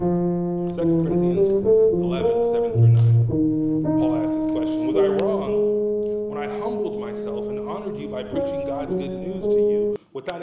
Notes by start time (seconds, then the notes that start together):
0.00 F3
0.79 E3
1.08 F3
1.35 G3
1.64 A3
1.91 F3
2.19 A#3
2.74 A#2
3.29 D#3
3.84 D#4
4.92 G3
5.44 G#3
8.32 C#4
8.88 F#3
9.41 G#3